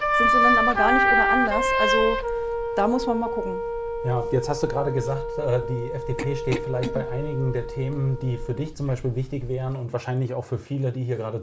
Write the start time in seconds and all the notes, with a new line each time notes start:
0.00 D5
0.74 G4
1.50 C5
2.23 A#4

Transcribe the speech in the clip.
sind sie dann aber gar nicht oder anders. Also da muss man mal gucken. Ja, jetzt hast du gerade gesagt, äh, die FDP steht vielleicht bei einigen der Themen, die für dich zum Beispiel wichtig wären und wahrscheinlich auch für viele, die hier gerade